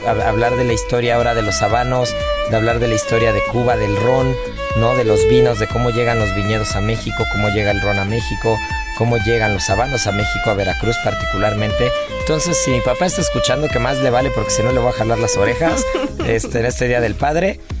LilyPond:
\new Staff \with { instrumentName = "violin" } { \time 4/4 \tempo 4 = 119 b'2 e''2 | d''4 e''8 d''8 cis''4 b'4~ | b'4 cis''4 a'4 e''4~ | e''2 f''4 g''4 |
a''2 g''4 a''8 g''8 | f''4 g''8 f''8 e''4 d''4 | c''2 d''4 e''8 d''8 | c''2 b'4 c''4 | }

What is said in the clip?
Hablar de la historia ahora de los habanos, de hablar de la historia de Cuba, del ron, ¿no? De los vinos, de cómo llegan los viñedos a México, cómo llega el ron a México, cómo llegan los habanos a México, a Veracruz particularmente. Entonces, si mi papá está escuchando, que más le vale porque si no le voy a jalar las orejas este, en este Día del Padre.